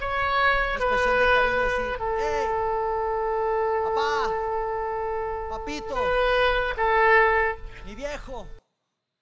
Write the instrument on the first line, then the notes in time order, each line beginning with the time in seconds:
oboe
0.00 C#5
0.79 B4
1.99 A4
5.94 B4
6.77 A4